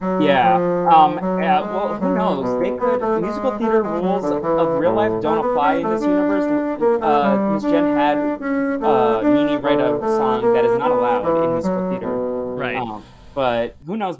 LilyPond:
\new Staff \with { instrumentName = "bassoon" } { \time 4/4 \tempo 4 = 150 fis4 f2 fis4 | gis4 fis4 b,4 b8 a8 | gis4 a8 gis8 fis8 d8 e4 | a,4 a8 b8 cis'8 a8 d'4~ |
d'4 ais8 a8 g4 d'4~ | d'4 cis'4 a4 d'4 | d4 a4 ais4 b4 | e4 fis4 b,2 | }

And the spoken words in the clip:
Yeah. Um. Uh, well, who knows? They could. Musical theater rules of real life don't apply in this universe. Uh, Miss Jen had uh Nini write a song that is not allowed in musical theater. Right. Um, but who knows?